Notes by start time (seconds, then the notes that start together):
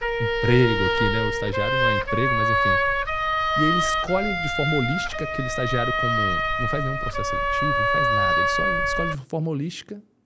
0.00 A#4
1.53 C5
2.06 C#5
3.06 D#5
4.07 F5
5.12 D#5
7.13 C#5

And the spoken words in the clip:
emprego aqui, né? O estagiário não é emprego, mas enfim, e ele escolhe de forma holística aquele estagiário como. Não faz nenhum processo seletivo, não faz nada. Ele só escolhe de forma holística.